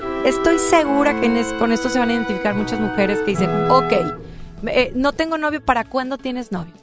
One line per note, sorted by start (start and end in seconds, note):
0.00 0.42 C4
0.00 2.50 E4
0.00 0.83 G4
0.00 0.83 E5
0.42 0.83 B3
0.83 1.68 A3
0.83 1.67 C5
0.83 3.33 F#5
1.67 2.50 B3
1.67 2.92 B4
2.50 3.33 B2
2.50 3.32 D#4
2.93 3.34 A4
3.32 4.16 E3
3.32 4.15 B3
3.32 4.17 G#4
3.32 4.17 E5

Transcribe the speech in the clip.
Estoy segura que es- con esto se van a identificar muchas mujeres que dicen, Ujú. ok, eh, no tengo novio, ¿para cuándo tienes novio?